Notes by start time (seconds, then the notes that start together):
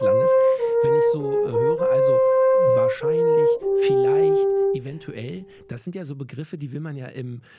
0.00 C5
0.59 A#4
1.19 G#4
1.52 A#4
1.77 C5
3.00 A#4
3.61 G4